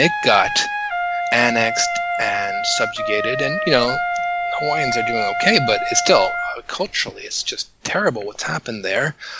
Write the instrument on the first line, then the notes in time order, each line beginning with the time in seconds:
trumpet
0.00 G#5
0.90 F5
2.96 D#5
3.87 F5